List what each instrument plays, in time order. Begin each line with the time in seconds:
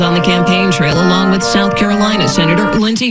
0.00 bassoon A#3, clarinet A#3, oboe F4, flute D5
0.92 bassoon A3, clarinet C4, flute D#5
1.38 clarinet A#3, bassoon A#3, flute D5
1.86 bassoon G3, oboe G4, flute D#5
2.11 clarinet C4, oboe A4
2.32 clarinet D4, oboe A#4, flute D5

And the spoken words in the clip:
on the campaign trail along with South Carolina Senator Lindsey